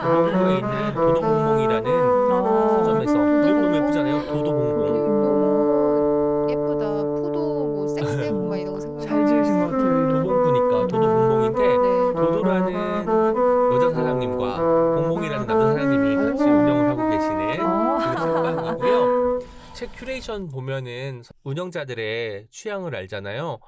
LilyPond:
\new Staff \with { instrumentName = "bassoon" } { \time 4/4 \tempo 4 = 99 e8 fis8 gis8 e8 a4 b4 | a4 d'2 d4~ | d1~ | d2. d'4 |
c'4 b4 a4 b4 | e8 fis8 gis8 a8 b4 b,4 | e4 gis8 a8 cis'4 d'4 | dis'4 e'4 e4 b4 | }